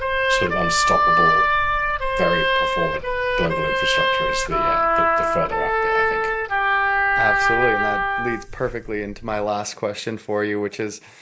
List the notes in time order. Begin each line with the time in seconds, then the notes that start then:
0.00 C5
0.49 D5
1.99 C5
3.03 B4
3.49 C5
4.49 E4
5.50 A4
6.49 G4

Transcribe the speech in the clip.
sort of unstoppable, very performant global infrastructure is the uh, the, the further out bit, I think. Absolutely, and that leads perfectly into my last question for you, which is